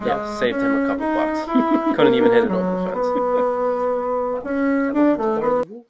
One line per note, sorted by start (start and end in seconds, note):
0.00 0.48 G#3
0.49 0.98 C#4
0.98 1.46 D#4
1.46 1.96 E4
1.97 2.46 A#3
2.47 2.93 F#3
2.93 4.40 B3
4.44 4.93 C#4
4.93 5.17 D4
5.17 5.40 A3
5.40 5.63 B3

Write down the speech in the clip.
yeah, saved him a couple bucks. Couldn't even hit it over the fence. Wow, that wasn't a part of the rule.